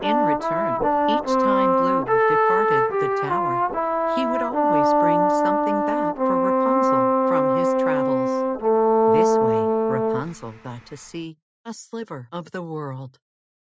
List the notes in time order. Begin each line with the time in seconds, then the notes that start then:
0.00 D4
0.39 E4
0.82 D4
1.24 C4
2.07 A4
2.90 G4
3.28 F4
3.73 E4
4.52 D4
6.15 C4
8.59 A3